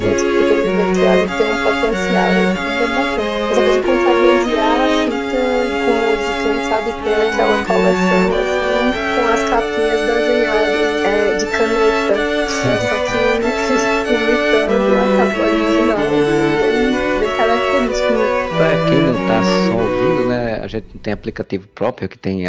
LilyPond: <<
  \new Staff \with { instrumentName = "violin" } { \time 4/4 \tempo 4 = 94 cis''4. dis''8 f''4 fis''4 | f''4 dis''4 cis''4 dis''4 | f''2. fis''4 | a''4 g''2 fis''4~ |
fis''2 a''4 fis''4~ | fis''8 g''8 a''4 fis''4 e''4~ | e''4 fis''2 e''4 | d''8 cis''8 d''4 cis''4 b'4 | }
  \new Staff \with { instrumentName = "violin" } { \time 4/4 gis'4 ais'8 c''8 cis''2~ | cis''4 c''4 ais'4 gis'4~ | gis'2. a'8 b'8 | cis''4 d''4 e''4 d''4~ |
d''2 e''4 d''4~ | d''4 e''4 d''4 b'4 | cis''4 a'4. b'8 cis''4 | b'2 ais'4 fis'4 | }
  \new Staff \with { instrumentName = "viola" } { \time 4/4 f'4 fis'4 gis'4 ais'4 | gis'4. fis'8 f'4 dis'4 | cis'1 | fis'2 a'2~ |
a'1 | b'4 a'2 g'8 fis'8 | e'4 d'8 e'8 fis'2~ | fis'4 g'8 e'8 cis'8 d'16 e'16 dis'4 | }
  \new Staff \with { instrumentName = "cello" } { \time 4/4 cis'4 fis4 cis'4 fis4 | cis'4 gis4 ais4 c'4 | cis'2. a8 gis8 | fis4 b4 cis'4 d'4~ |
d'2 cis'4 d'8 cis'8 | b4 cis'4 d'4 g4 | a4 d4 d'4 ais4 | b4 e4 fis4 b,4 | }
>>